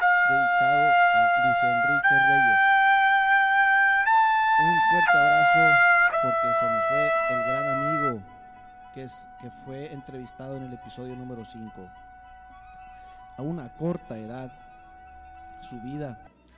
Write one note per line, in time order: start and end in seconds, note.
0.00 2.03 F5
2.03 4.05 G5
4.05 5.07 A5
5.07 6.09 F5
6.11 8.14 E5
8.14 16.27 F#5